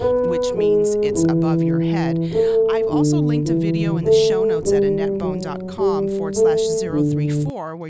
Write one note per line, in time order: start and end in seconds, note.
0.00 0.56 B3
0.56 1.14 G#3
1.14 2.29 E3
2.33 2.89 A3
2.89 3.45 D3
3.45 4.02 E3
4.04 4.61 A3
4.65 5.21 G3
5.21 5.77 F#3
5.77 6.34 G3
6.34 6.90 A3
6.90 7.48 D3